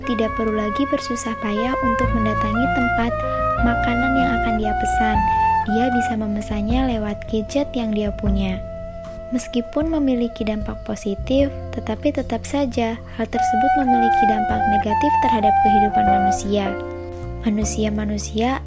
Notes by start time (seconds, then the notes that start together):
0.02 C#5
1.56 C5
2.07 C#5
2.54 F5
3.07 D#5
3.56 F5
4.62 F#5
5.13 A5
5.67 F#5
6.12 E5
13.32 F#5
13.86 G5
14.35 F#5
14.58 G5
14.88 A5
15.40 G5
15.90 F#5